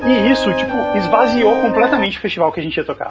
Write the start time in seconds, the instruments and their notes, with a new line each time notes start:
0.00 tuba C4, trombone D#4, horn C5, trumpet G#5
0.67 tuba B3, trombone D4, horn D5, trumpet G5
1.37 tuba C4, trombone D#4, horn C5
1.72 trumpet A5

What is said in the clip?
E isso, tipo, esvaziou completamente o festival que a gente ia tocar.